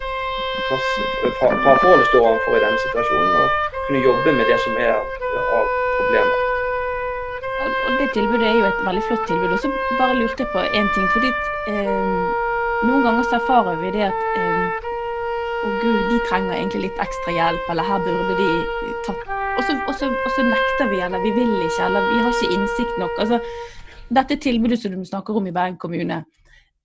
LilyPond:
\new Staff \with { instrumentName = "oboe" } { \time 4/4 \tempo 4 = 81 c''2 d''4 c''4 | d''4 c''2 b'4~ | b'2 c''4 ais'4 | a'8 ais'8 c''4 d''2 |
ais'2. a'4 | ais'2. c''4 | ais'2 g'4 c''4~ | c''8 ais'2.~ ais'8 | }